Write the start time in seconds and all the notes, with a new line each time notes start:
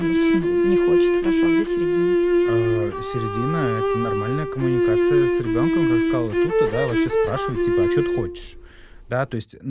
0.00 E4
0.41 F4
1.23 E4
1.65 F4
2.91 G4
4.59 F4
5.44 E4
6.32 F4
6.49 A4
6.72 A#4
6.91 E4
7.09 A4
7.34 G4
7.54 F4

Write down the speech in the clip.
он ну, не хочет. Хорошо, а где середина? Э, середина— это нормальная коммуникация с ребенком, как сказала тут, да, вообще спрашивать, типа, а что ты хочешь? Да, то есть